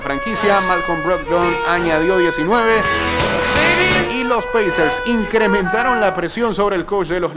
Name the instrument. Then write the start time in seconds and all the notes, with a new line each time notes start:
oboe
0.00 C#5
1.26 A#4
1.85 B4
2.49 C#5
3.13 B4
4.05 A#4
4.38 B4
5.32 A#4
5.63 F#4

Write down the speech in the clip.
franquicia. Malcolm Brogdon añadió 19. Los Pacers incrementaron la presión sobre el coach de los